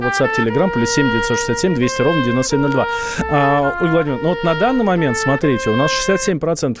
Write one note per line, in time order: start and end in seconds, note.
0.01 0.23 G4
0.23 0.45 A4
0.48 1.80 A#4
1.80 2.48 C5
2.49 3.17 A#4
3.17 3.62 A4
3.62 4.05 F4
4.05 4.95 A#4
4.96 5.41 A4
5.42 6.32 C5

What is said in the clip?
WhatsApp, Telegram, плюс 7 967 200 ровно 9702. А, Ольга Владимировна, ну вот на данный момент, смотрите, у нас 67%